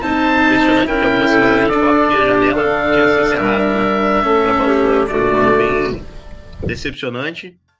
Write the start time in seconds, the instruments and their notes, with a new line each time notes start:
0.00 bassoon C4, cello D#4, clarinet C5, oboe A5
0.85 bassoon C#4, cello E4, clarinet A#4, oboe G5
1.29 clarinet A4
1.68 bassoon D4, cello D4, oboe D5
2.12 clarinet G4
2.54 bassoon D3, clarinet A4, oboe F5
3.37 bassoon G3, clarinet A#4, oboe E5
4.22 bassoon A3, cello C#4, clarinet A4
4.66 clarinet G4
5.06 bassoon D3, cello A3, clarinet F#4, oboe D5